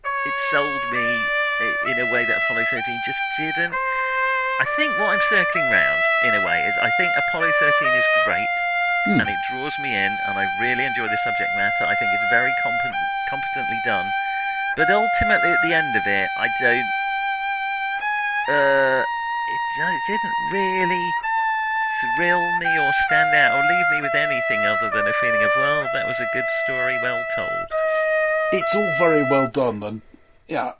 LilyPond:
\new Staff \with { instrumentName = "trumpet" } { \time 4/4 \tempo 4 = 65 cis''4 d''4 e''4 g''4 | c''4 d''4 e''4 f''4 | d''8 dis''8 f''4 g''2 | f''2 g''2 |
f''4 g''2~ g''8 gis''8 | ais''2. a''4~ | a''8 g''8 f''4 e''4 d''4 | e''2 dis''4 e''4 | }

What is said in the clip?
it sold me in a way that Apollo 13 just didn't. I think what I'm circling round in a way is I think Apollo 13 is great. Mm. And it draws me in, and I really enjoy the subject matter. I think it's very competent, competently done, but ultimately at the end of it, I don't. Uh, it, it didn't really thrill me or stand out or leave me with anything other than a feeling of, well, that was a good story, well told. It's all very well done and, yeah.